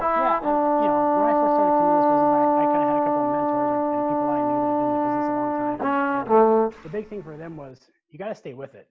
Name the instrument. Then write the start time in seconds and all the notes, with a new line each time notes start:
trombone
0.00 E4
0.42 D4
5.81 C#4
6.26 A3